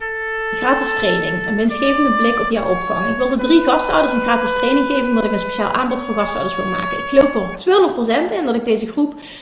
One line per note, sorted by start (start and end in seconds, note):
0.00 1.68 A4
1.69 2.54 D5
2.54 3.37 C#5
3.37 5.88 B4
5.88 7.57 C#5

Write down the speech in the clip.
gratis training. Een winstgevende blik op jouw opvang. Ik wilde drie gastouders een gratis training geven omdat ik een speciaal aanbod voor gastouders wil maken. Ik geloof er 200% in dat ik deze groep